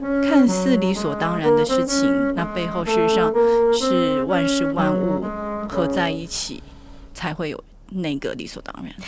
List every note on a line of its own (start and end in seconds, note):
0.00 0.46 C#4
0.46 0.94 F#3
0.94 1.41 G#3
1.42 1.66 A#3
1.67 1.86 C4
1.86 2.34 C#4
2.36 2.83 G#3
2.85 3.32 A3
3.32 3.79 A#3
3.79 4.26 C4
4.26 4.74 C#4
4.76 5.20 F#3
5.20 5.68 G#3
5.71 6.19 C#3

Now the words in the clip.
看似理所当然的事情。那背后事实上是万事万物合在一起，才会有那个理所当然。